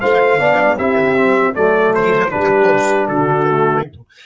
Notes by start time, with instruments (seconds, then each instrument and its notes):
0.00 tuba A3, trombone F4, horn C5, trumpet F5
0.39 tuba B3, trombone D4, horn D5
0.76 tuba C4, trombone E4, horn G4, trumpet E5
1.15 trombone C4
1.54 tuba F#3, trombone A3, horn A4, trumpet D5
1.94 trumpet C5
2.30 tuba G3, trombone D4, horn G4, trumpet B4
3.08 tuba D3, horn F#4, trumpet A4
3.50 trombone A3